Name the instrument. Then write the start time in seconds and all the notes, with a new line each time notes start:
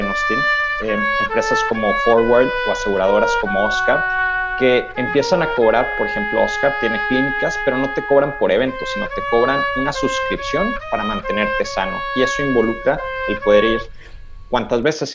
oboe
0.00 D5
0.87 C#5
1.29 A4
1.73 C#5
2.16 B4
3.04 A#4
3.44 F#4
4.94 G#4
5.19 A#4
5.60 G#4
8.66 C5
9.09 C#5
9.94 C5
10.36 C#5
10.79 D#5
11.23 C5
11.63 C#5
12.97 C5
13.40 C#5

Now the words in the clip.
en Austin, em, empresas como Forward o aseguradoras como Oscar, que empiezan a cobrar, por ejemplo, Oscar tiene clínicas, pero no te cobran por eventos, sino te cobran una suscripción para mantenerte sano. Y eso involucra el poder ir cuantas veces